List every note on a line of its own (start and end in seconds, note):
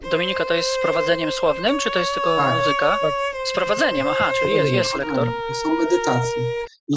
0.03 1.67 C5
1.67 3.33 C#5
3.33 5.00 C5
5.00 6.67 A#4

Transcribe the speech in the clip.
Dominika, to jest z prowadzeniem słownym, czy to jest tylko Tak, muzyka? tak. Z prowadzeniem, aha, czyli jest, jest lektor. To są medytacje. i